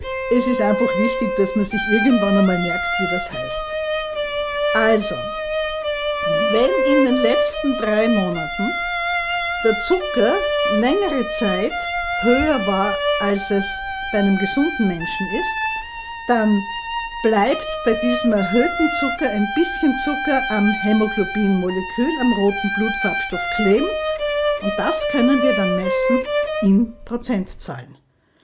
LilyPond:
\new Staff \with { instrumentName = "violin" } { \time 4/4 \tempo 4 = 72 c''2 g''8 dis''8 f''4 | dis''4 d''4 dis''4 d''4 | c''8 d''8 dis''4 f''2 | d''4 dis''4 f''4 d''4 |
g''2 a''4 ais''4~ | ais''4 dis''4 f''4 g''4~ | g''2 ais''4 g''4 | f''8 dis''8 d''8 dis''8 d''4 c''8 d''16 dis''16 | }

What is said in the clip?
Es ist einfach wichtig, dass man sich irgendwann einmal merkt, wie das heißt. Also, wenn in den letzten drei Monaten der Zucker längere Zeit höher war, als es bei einem gesunden Menschen ist, dann bleibt bei diesem erhöhten Zucker ein bisschen Zucker am Hämoglobinmolekül, am roten Blutfarbstoff kleben. Und das können wir dann messen in Prozentzahlen.